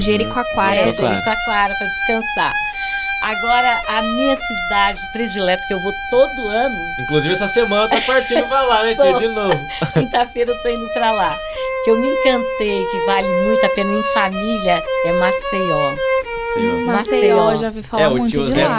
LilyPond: \new Staff \with { instrumentName = "violin" } { \time 4/4 \tempo 4 = 109 dis''2 f''4 g''4 | gis''4 g''4 f''4 dis''4 | f''4 g''2.~ | g''1~ |
g''2. dis''4~ | dis''4 c''2 ais'4 | c''4 cis''4 dis''4 c''4 | cis''4 c''8 ais'4. gis'4 | }